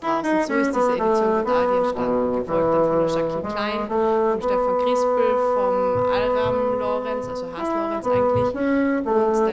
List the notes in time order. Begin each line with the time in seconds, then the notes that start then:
0.02 E4
0.23 D#4
0.48 C#4
0.73 B3
0.98 A3
1.44 B3
1.94 B2
2.46 E3
3.42 G#3
3.88 A3
4.40 B3
7.57 E4
8.02 B3
8.53 C#4
9.05 A3